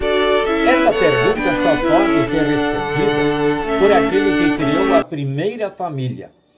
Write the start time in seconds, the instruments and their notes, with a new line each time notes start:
0.00 cello D4, viola F#4, violin A4 D5
0.45 cello C#4, viola E4, violin E5
0.68 violin B4
0.90 cello B3, viola A4, violin C#5 F#5
1.12 cello A3
1.35 cello B3, viola D4, violin B4 G5
1.60 violin F#5
1.81 cello C#4, viola E4, violin E5
2.05 violin A4
2.28 cello D4, viola D4, violin F#5
2.76 cello D3
3.63 cello A3, viola C#4, violin E5
4.10 cello D4, viola D4, violin F#5
4.58 cello A3, viola C#4, violin E5
4.83 violin G4